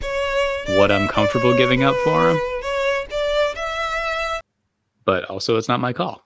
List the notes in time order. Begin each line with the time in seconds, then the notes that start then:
0.02 C#5
0.65 D5
0.89 E5
1.14 D5
1.32 C#5
1.76 B4
2.61 C#5
3.10 D5
3.55 E5